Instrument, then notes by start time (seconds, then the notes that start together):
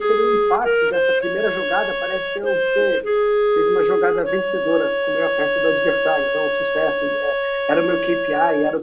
clarinet
0.00 G#4
0.62 A#4
0.91 C5
1.21 C#5
2.42 C5
3.03 G#4
4.23 C#5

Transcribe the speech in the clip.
seria o impacto dessa primeira jogada. Parece ser o que você fez uma jogada vencedora, comeu a peça do adversário. Então, o sucesso é, era o meu KPI, era o